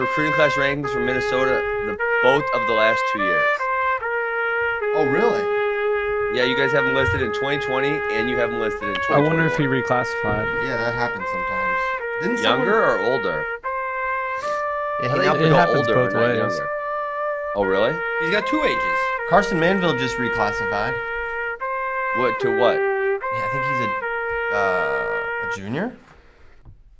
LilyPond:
\new Staff \with { instrumentName = "trumpet" } { \time 4/4 \tempo 4 = 75 c''4 gis'4. ais'8 c''4 | d''8 c''8 ais'4 gis'2 | ais'4 gis'2 cis''8 b'8 | ais'2 c''4 ais'4~ |
ais'4 c''4 d''2~ | d''2 ais'4 c''4 | ais'2. c''4 | g'4 c''4 ais'2 | }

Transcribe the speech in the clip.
recruiting class rankings for Minnesota the both of the last two years. oh really? Yeah, you guys have him listed in 2020, and you have him listed in I wonder if he reclassified. Yeah, that happens sometimes. Didn't younger someone- or older? Yeah, I he think now- It go happens older, both but ways. younger. Oh, really? He's got two ages. Carson Manville just reclassified. What to what? Yeah, I think he's a uh, a junior.